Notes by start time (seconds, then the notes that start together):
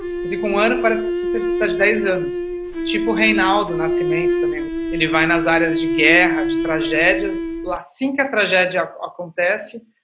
0.00 F4
2.74 E4
3.68 F4
4.56 E4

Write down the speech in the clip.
Você fica um ano, parece que precisa, precisa de 10 anos. Tipo o Reinaldo Nascimento também. Ele vai nas áreas de guerra, de tragédias. Assim que a tragédia acontece,